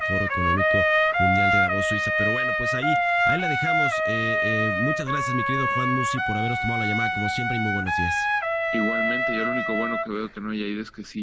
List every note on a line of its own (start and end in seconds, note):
0.00 0.28 D#5
0.29 0.57 C#5
0.57 1.13 D#5
1.13 1.68 F5
1.68 2.80 D#5
2.81 3.37 F5
3.38 3.66 F#5
3.66 3.91 F5
3.91 5.03 D#5
5.06 6.17 C#5
6.17 7.85 F#5
7.86 8.41 G#5
8.41 10.10 E5